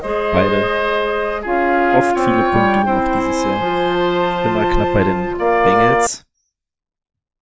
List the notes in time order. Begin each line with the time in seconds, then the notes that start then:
0.00 G#3 G#4 C5 D#5
1.41 C#4 F4 G#4 F5
2.14 C4 C#5 G5
2.51 G3
2.85 C4 E4 C5
3.23 G#5
3.59 F3 F4
3.93 A5
5.37 A#3 D5 F5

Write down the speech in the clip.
beide oft viele Punkte gemacht dieses Jahr. Ich bin da knapp bei den Bengals.